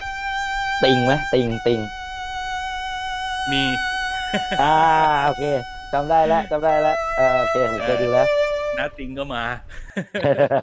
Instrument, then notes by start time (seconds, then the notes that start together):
violin
0.00 G5
1.50 F#5
6.68 E5
7.79 D5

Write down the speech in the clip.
ติงไหมติงติงมีอ่าโอเคจำได้แล้วจำได้แล้วเออโอเคผมเคยดูแล้วนาติงก็มา